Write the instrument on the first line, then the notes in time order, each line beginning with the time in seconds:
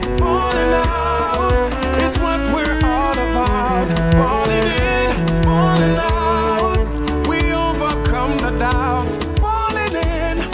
cello
0.01 B2
0.41 B3
0.88 A#3
1.29 B3
1.71 C4
2.15 C#4
2.58 D#4
3.01 E4
3.42 G#3
3.68 F#3
3.86 E3
4.28 A3
4.72 B3
5.15 E3
6.00 A3
6.87 D3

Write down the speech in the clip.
falling out is what we're all about. Falling overcome the doubts. Falling in,